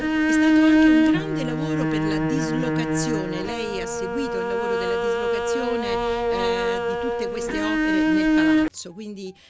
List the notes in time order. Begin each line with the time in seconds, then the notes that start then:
0.00 D#4
1.14 D#3
3.45 A#3
7.51 D#4